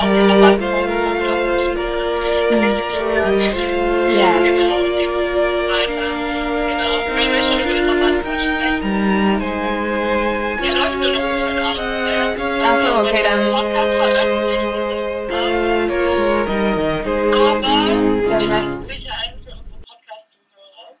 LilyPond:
<<
  \new Staff \with { instrumentName = "violin" } { \time 4/4 \tempo 4 = 102 d''4 f''2 d''4~ | d''4. dis''8 f''2 | d''2 f''2~ | f''2 g''4 ais''4 |
gis''2. f''4 | fis''4 f''4 dis''2~ | dis''2 f''4 cis''4 | dis''4 c''4 gis'2 | }
  \new Staff \with { instrumentName = "violin" } { \time 4/4 ais'4 c''8 ais'8 c''4 ais'4~ | ais'2 c''2 | ais'1~ | ais'1 |
c''2 cis''2 | dis''4 cis''4 c''2~ | c''2. ais'4~ | ais'4 gis'4 dis'4 f'4 | }
  \new Staff \with { instrumentName = "viola" } { \time 4/4 g'4 f'2.~ | f'4 g'4 f'2~ | f'2 d'2 | dis'4 f'4 dis'2~ |
dis'2 f'8 fis'8 gis'4~ | gis'1~ | gis'2 f'2 | dis'2 c'4 gis4 | }
  \new Staff \with { instrumentName = "cello" } { \time 4/4 g4 a2 ais4~ | ais4 a8 g8 a2 | ais1 | c'4 d'4 dis'4 g4 |
gis2 cis'2 | c'4 cis'4 gis2~ | gis2 a4 ais8 gis8 | g8 dis8 gis4 gis,4 cis4 | }
>>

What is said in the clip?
Auch die Rabattcodes kommen ab und zu mal ein mhm. bisschen früher. Ja. genau, und Infos und so weiter. Genau. Wenn wir schon über den Rabattcode sprechen diese Woche, der läuft nur noch bis heute Abend, ne? Also, Ach so, okay, wenn wir dann. Podcast veröffentlichen, ist das bis abends. Aber das wir finden sicher einen für unsere Podcast-Zuhörer.